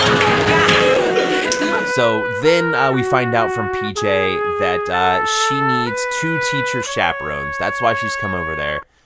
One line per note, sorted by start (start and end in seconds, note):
0.00 0.98 G#4
0.98 1.44 F#4
1.44 2.42 B4
2.44 2.93 A#4
2.93 3.92 F#4
3.95 4.92 G#4
4.92 5.86 A4
5.86 6.84 B4
6.85 8.82 C#5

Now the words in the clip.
So then uh, we find out from PJ that uh, she needs two teacher chaperones. That's why she's come over there.